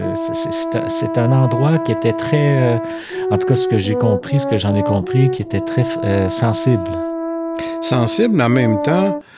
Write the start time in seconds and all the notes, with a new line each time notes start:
0.00 E4
3.10 F#4
3.82 B3
4.22 C#4
4.63 D4
5.01 F#4
5.40 E4
8.46 D4